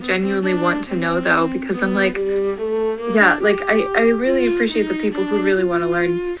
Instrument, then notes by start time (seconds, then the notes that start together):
viola
0.00 B3
0.21 C4
0.42 D4
0.87 C4
1.73 B3
2.14 G3
2.57 A3
2.98 A#3
3.19 D4
3.40 G4
4.25 F4
4.68 D#4
5.12 D4
5.56 F4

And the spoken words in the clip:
genuinely want to know though because I'm like yeah, like I I really appreciate the people who really want to learn.